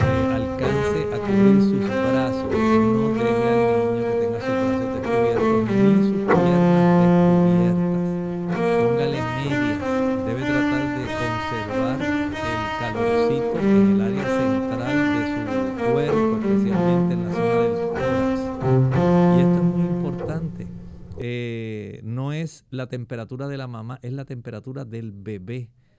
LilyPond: \new Staff \with { instrumentName = "double bass" } { \time 4/4 \tempo 4 = 95 c'4 gis4 g4 c'4 | a4 ais2 c'4 | ais8 a8 g4 f2~ | f4. ais4 dis'8 d'8 c'8~ |
c'8 d'4 dis'4 c'8 d'8 dis'8~ | dis'8 ais4 g4 c'4 d'8~ | d'8 c'8 ais8 a8 g8 f4 ais8~ | ais8 c'4 c8 f2 | }